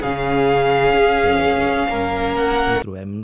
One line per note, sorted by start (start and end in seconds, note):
0.00 0.93 C#3
0.00 2.82 C#4
0.00 1.88 G#4
0.00 2.36 F5
0.93 1.87 C#4
1.87 2.81 A#3
1.87 2.82 A#4
2.36 2.82 F#5